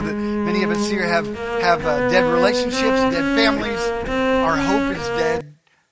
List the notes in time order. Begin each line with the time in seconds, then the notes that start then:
0.00 G#3
1.34 A#3
1.82 B3
2.72 C4
3.13 C#4
3.61 A#3
4.06 C4
4.49 C#4
4.95 A#3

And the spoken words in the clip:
that many of us here have, have uh, dead relationships, dead families. Our hope is dead.